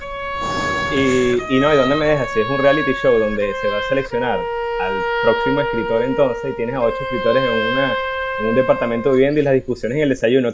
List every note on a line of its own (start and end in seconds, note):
0.00 1.36 C#5
1.38 2.03 D#5
2.03 3.40 C#5
3.40 4.08 C5
4.11 6.80 A#4
6.80 9.18 C5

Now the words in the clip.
Y, y no, ¿y dónde me dejas? Si es un reality show donde se va a seleccionar al próximo escritor entonces y tienes a ocho escritores en una en un departamento viviendo y las discusiones en el desayuno.